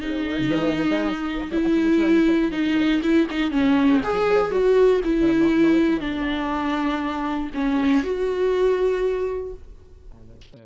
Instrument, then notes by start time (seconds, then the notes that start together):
viola
0.00 D#4
1.51 E4
2.51 D#4
3.02 E4
3.30 D#4
3.51 C#4
4.03 G#4
4.51 F#4
5.04 E4
6.00 D4
7.54 C#4
8.03 F#4